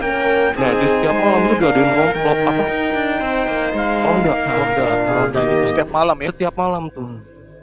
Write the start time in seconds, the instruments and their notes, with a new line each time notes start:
0.00 cello A#3, horn C#4, viola A#4, trumpet G5
0.55 cello C4, horn D#4, viola G#4, trumpet G#5
1.08 cello G#3, viola C5
1.58 cello A#3, horn D4, viola A#4, trumpet F5
2.14 cello D#3, horn D#4, trumpet G5
2.68 cello D#4
2.94 cello D4
3.18 cello C4, viola C5
3.47 cello A#3
3.73 cello G#3, trumpet F5
4.26 cello A#3, viola A#4
4.76 cello A#2, horn D4
5.06 viola G#4
5.31 cello D#3, horn A#3, viola G4, trumpet D#5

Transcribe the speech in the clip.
nah di setiap malam itu diadain rom lo- apa ronda Ah, Ronda. oke, ngeronda gitu. Setiap malam ya. setiap malam tuh Hmm.